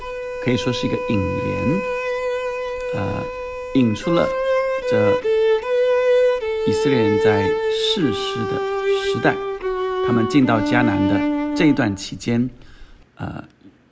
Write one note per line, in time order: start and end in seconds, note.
0.00 4.00 B4
4.02 4.81 C5
4.81 5.21 B4
5.23 5.62 A4
5.62 6.40 B4
6.40 8.00 A4
8.00 9.60 G4
9.61 10.41 F#4
10.43 12.03 D4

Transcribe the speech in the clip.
可以说是一个引言。呃，引出了这以色列人在世师的时代，他们进到迦南的这一段期间，呃，